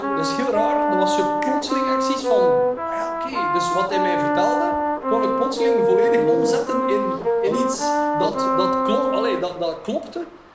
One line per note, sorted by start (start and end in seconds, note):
0.00 0.53 C#4
0.53 1.64 D4
1.67 2.21 C4
2.21 2.76 B3
2.76 3.32 E4
3.34 3.89 F4
3.89 5.01 D4
5.01 5.55 C4
5.55 6.65 A#3
6.65 7.20 C4
7.22 7.49 A#3
7.49 7.77 C4
7.77 8.33 D4
8.33 9.44 C4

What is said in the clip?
dat is heel raar, dat was zo plotseling acties van, ah ja oké, dus wat hij mij vertelde, kon ik plotseling volledig omzetten in, in iets dat, dat, klo allee, dat, dat klopte.